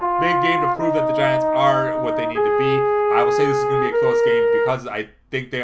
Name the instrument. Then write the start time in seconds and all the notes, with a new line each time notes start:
trombone
0.00 F4
0.77 D#4
2.34 G#4
3.91 A#4